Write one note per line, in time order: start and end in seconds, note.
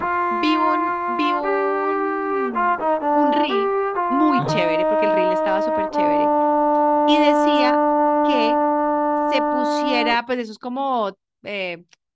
0.00 1.43 F4
1.43 2.52 G4
2.54 2.78 F4
2.79 3.00 D#4
3.00 3.49 D4
3.49 3.95 G4
3.95 4.43 F4
4.47 5.91 D#4
5.91 10.15 D4